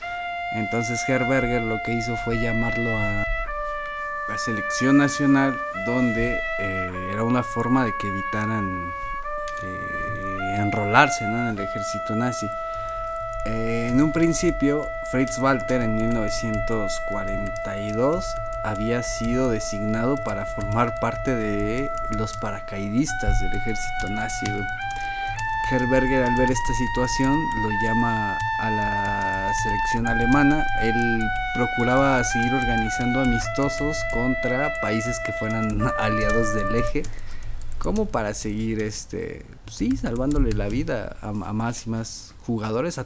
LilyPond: \new Staff \with { instrumentName = "trumpet" } { \time 4/4 \tempo 4 = 52 f''2 e''4 d''4~ | d''4 e''4 cis''2 | d''4 f''4 e''2~ | e''1~ |
e''1 | fis''4. g''8 a''4 ais''4 | a''2 g''4 fis''4 | g''8 fis''8 e''2 d''4 | }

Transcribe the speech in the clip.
Entonces Herberger lo que hizo fue llamarlo a la selección nacional, donde eh, era una forma de que evitaran eh, enrolarse ¿no? en el ejército nazi. En un principio, Fritz Walter en 1942 había sido designado para formar parte de los paracaidistas del ejército nazi. Herberger al ver esta situación lo llama a la selección alemana. Él procuraba seguir organizando amistosos contra países que fueran aliados del eje, como para seguir, este, pues sí, salvándole la vida a, más y más jugadores, a